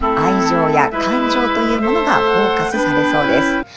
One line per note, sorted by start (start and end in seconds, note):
0.00 0.92 A3
0.00 0.91 C4
0.00 0.92 E4
0.00 0.90 A4
0.90 1.83 G#3
0.90 1.79 E4
0.90 1.81 B4
0.90 2.27 E5
1.79 2.71 A3
1.79 2.70 A4
1.79 2.72 C5
2.27 2.72 F#5
2.71 3.17 B3
2.71 3.18 D4
2.71 3.63 B4
2.71 3.62 G5
3.17 3.62 C#4
3.17 3.63 E4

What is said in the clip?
愛情や感情というものがフォーカスされそうです。